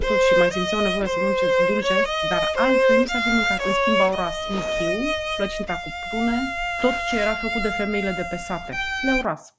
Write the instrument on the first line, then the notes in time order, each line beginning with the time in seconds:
violin
0.02 C5
0.50 D#5
1.05 C5
1.82 C#5
2.05 D#5
2.54 C5
3.08 F5
3.59 C#5
4.12 D#5
5.67 F5
8.71 G5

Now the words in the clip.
tot și mai simțeau nevoia să mănânce dulce, dar altfel nu s-ar fi mâncat. În schimb au ras lichiu, plăcinta cu prune, tot ce era făcut de femeile de pe sate. Le-au ras,